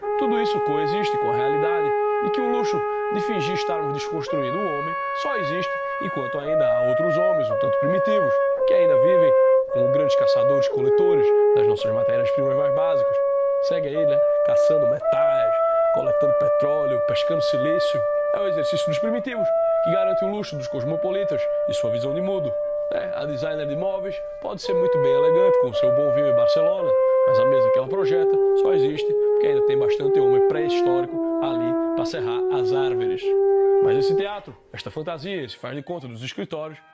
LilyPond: \new Staff \with { instrumentName = "horn" } { \time 4/4 \tempo 4 = 56 gis'1 | cis''2 dis''4 cis''4 | c''4 cis''4 gis'4 cis''4~ | cis''4 d''4 e''4 d''4~ |
d''2 e''4 d''4~ | d''2. b'4 | d''4 c''4 g'4 gis'4 | g'8 f'8 e'4 fis'4 g'4 | }